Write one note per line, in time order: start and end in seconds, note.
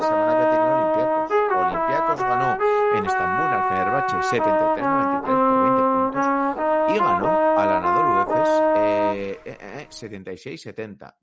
0.00 1.29 D#4
1.29 1.50 G#4
1.50 1.71 F#4
1.73 2.17 E4
2.18 2.59 F#4
2.59 3.03 G#4
3.05 4.37 F#4
4.38 4.79 D#4
4.79 5.22 C#4
5.26 6.12 C4
6.12 6.56 C#4
6.57 6.98 D#4
6.98 7.20 F4
7.22 7.83 D#4
7.83 8.26 F4
8.29 9.17 D#4